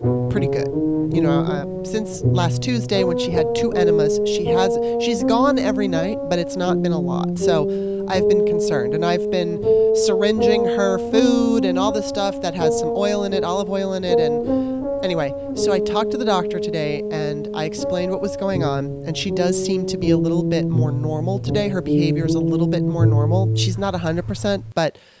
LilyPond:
\new Staff \with { instrumentName = "tuba" } { \time 4/4 \tempo 4 = 81 b,8 cis8 dis8 e8 fis4 b,4 | b8 ais8 gis4 ais4 c'4 | cis'4 f4 g4 gis4~ | gis4 a4 ais4 c'4 |
cis'4 ais4 gis4 ais8 c'8 | cis'4 gis2. | cis'4 cis4 fis4 e4 | b,4 cis8 d8 e4 a,4 | }